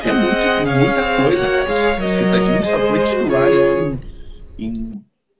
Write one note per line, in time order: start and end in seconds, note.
0.00 0.66 C4
0.00 1.32 G#4
0.00 0.65 D#5
0.00 0.65 F#5
0.65 0.98 C#4
0.65 2.62 C#5
0.65 1.30 F5
0.99 1.31 C4
1.32 1.66 A#3
1.32 1.65 F#4
1.32 1.67 F#5
1.65 1.97 G#3
1.65 1.97 G#4
1.65 2.00 F5
1.97 2.62 F#3
1.97 2.62 A#4
1.97 3.29 D#5
2.62 3.26 G#3
2.62 3.11 G#4
2.62 3.29 C5
3.11 3.26 F#4
3.26 3.91 C#3
3.26 3.91 F4
3.26 3.94 G#4
3.26 3.94 C#5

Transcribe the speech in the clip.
É muito, muita coisa, cara. O Citadini só foi titular em, em